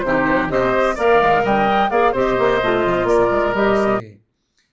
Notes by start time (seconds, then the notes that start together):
0.00 C3 D#4 G4 C5
0.48 C4 G4 C5 D#5
0.95 A#3 A#4 D5 F5
1.21 G#3
1.44 G3 D#5 G5
1.90 A#3 G#4 D5 F5
2.12 C4 G4 C5 D#5
2.38 A#3
2.62 A3 F4
2.86 F3
3.04 A#3 A#4 D5
3.31 G#3
3.53 G3 G4 D#5